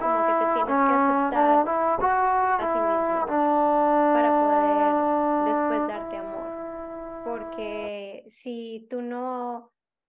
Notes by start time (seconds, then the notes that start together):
0.00 E4
0.67 C#4
1.33 D4
1.65 E4
2.00 F#4
2.61 E4
3.27 D4
5.91 E4